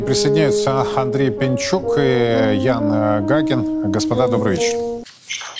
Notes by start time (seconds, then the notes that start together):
0.00 G#3
1.36 C#4
1.83 A#3
2.31 C4
2.77 D4
3.19 D#4
4.14 B3
4.56 A#3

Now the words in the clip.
присоединяются Андрей Пенчук и Ян Гагин. Господа, добрый вечер.